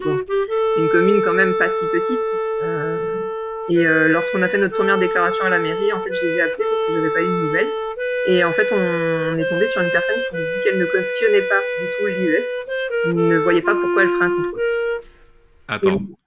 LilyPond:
\new Staff \with { instrumentName = "clarinet" } { \time 4/4 \tempo 4 = 128 fis'8 g'8 a'2.~ | a'1 | b'2 a'2~ | a'4 b'4 a'2~ |
a'4 b'2. | c''2 b'2~ | b'2. c''8 ais'8 | a'4 f'2 ais'4 | }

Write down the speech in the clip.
Bon, une commune quand même pas si petite. Euh, et euh, lorsqu'on a fait notre première déclaration à la mairie, en fait, je les ai appelés parce que j'avais pas eu de nouvelles. Et en fait, on, on est tombé sur une personne qui, vu qu'elle ne cautionnait pas du tout l'IEF, ne voyait pas pourquoi elle ferait un contrôle. attends,